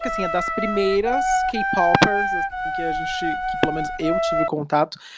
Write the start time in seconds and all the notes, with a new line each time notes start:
0.00 E5
1.02 F#5
1.53 G5
2.50 F#5
4.01 E5